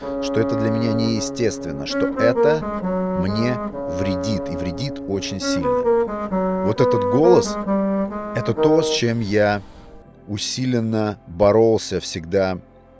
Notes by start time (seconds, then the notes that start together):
0.00 C#3
1.88 C#4
2.15 C4
2.34 A#3
2.60 G#3
2.81 F#3
3.26 G#3
3.70 C#3
5.39 C#4
5.61 B3
5.83 A#3
6.06 G#3
6.30 F#3
6.75 B3
7.22 A#3
7.43 G#3
7.65 G3
8.09 G#3
8.55 D#3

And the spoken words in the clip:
что это для меня неестественно, что это мне вредит и вредит очень сильно. Вот этот голос— это то, с чем я усиленно боролся всегда,